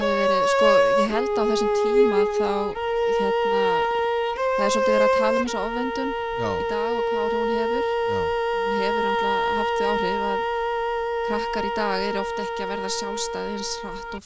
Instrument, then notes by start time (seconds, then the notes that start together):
violin
0.00 C#5
1.10 G#4
2.74 A#4
4.36 C5
5.45 A#4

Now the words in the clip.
hafi verið, sko, ég held að á þessum tíma þá hérna það er svolítið verið að tala um þessu ofvendun í dag og hvað áhrif hún hefur. Já, og hún hefur náttúrulega haft þau áhrif að krakkar í dag eru ofta ekki að verða sjálfstæði eins hratt og